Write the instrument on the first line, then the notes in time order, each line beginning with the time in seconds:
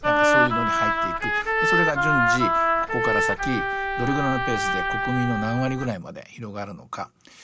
oboe
0.03 D4
0.49 E4
1.20 G#4
1.45 A4
1.94 F4
2.38 E4
2.88 A4
3.38 G4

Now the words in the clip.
なんかそういうのに入っていく。で、それが順次、ここから先、どれぐらいのペースで国民の何割ぐらいまで広がるのか。